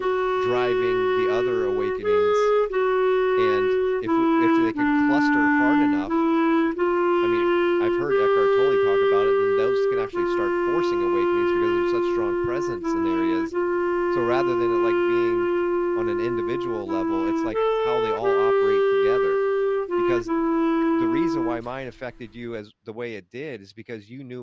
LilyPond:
\new Staff \with { instrumentName = "clarinet" } { \time 4/4 \tempo 4 = 89 fis'2. gis'4 | fis'2 e'4 d'4~ | d'4 e'4 f'2 | g'2. f'4~ |
f'2. e'4 | f'1~ | f'4 e'4 a'4 g'4~ | g'4. f'8 e'2 | }